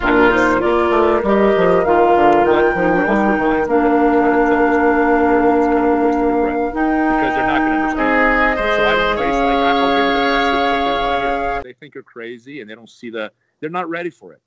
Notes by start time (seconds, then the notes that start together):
0.00 A#2 D4 F4 A#4
0.29 D#4 C5
0.59 A#3 F4 A#4 D5
0.90 A3
1.22 G3 G4 D#5
1.56 F3
1.84 D#3 F4 F5
2.15 D3
2.44 D#3 G5
2.74 F3 D#4
2.91 D4
3.06 G3 D#4
3.37 D#3
3.66 A#3 D4 F5
6.72 D#4 G5
7.95 C4 G#4 D#5
8.55 G#3 G#4 C5
9.15 C#4 C#5 F5